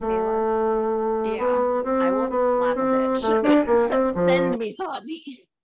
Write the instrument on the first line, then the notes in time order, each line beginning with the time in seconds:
bassoon
0.00 A3
1.37 B3
1.84 C4
2.30 B3
2.75 C4
3.21 A3
3.42 D4
3.66 A#3
3.89 C4
4.15 F3